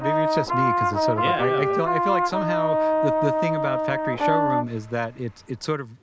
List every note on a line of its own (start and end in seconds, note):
0.00 0.47 D#4
0.48 0.94 F4
0.94 1.16 D#4
1.16 1.38 F4
1.38 1.85 G4
1.85 2.32 F4
2.32 4.18 D#4
4.19 4.66 D4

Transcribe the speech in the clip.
Maybe it's just me because it's sort of Yeah, like I, no, I feel I feel like somehow the the thing about Factory Showroom is that it's it's sort of